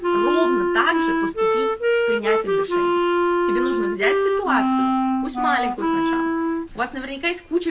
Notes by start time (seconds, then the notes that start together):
0.00 F4
0.88 E4
1.34 A4
1.79 A#4
2.22 A4
2.45 G4
2.68 F4
3.98 G4
4.44 C4
5.31 B3
5.78 E4